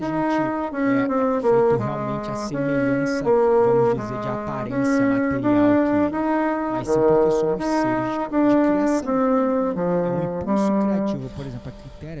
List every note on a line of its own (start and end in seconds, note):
0.00 0.72 D#4
0.72 1.07 C#4
1.07 1.42 C4
1.42 1.78 A#3
1.78 2.50 G#3
2.52 3.23 C#4
3.23 3.96 A#3
3.96 4.68 G#3
4.68 5.40 C#4
5.42 6.11 D4
6.11 6.83 D#4
6.85 7.57 D#3
7.57 8.30 D#4
8.30 9.02 D4
9.05 9.74 C4
9.74 10.45 F3
10.45 11.17 G3